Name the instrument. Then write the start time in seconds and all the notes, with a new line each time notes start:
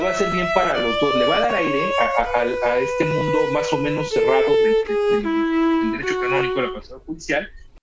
violin
0.00 E5
0.74 D5
1.48 C#5
2.24 B4
4.10 A4
4.86 G#4
5.24 E4
6.02 F#4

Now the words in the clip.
va a ser bien para los dos, le va a dar aire a, este mundo más o menos cerrado del, derecho canónico de la pasada judicial,